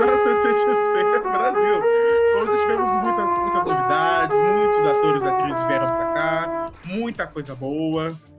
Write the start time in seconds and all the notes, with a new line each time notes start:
0.00 G#4
1.23 F#4
1.54 G#4
1.81 A#4
2.45 G#4
2.76 F#4
3.04 F4
3.68 F#4
4.29 G#4
5.20 F#4
5.50 E4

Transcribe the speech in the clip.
a CCXP Brasil, onde tivemos muitas, muitas novidades, muitos atores e atrizes vieram pra cá, muita coisa boa.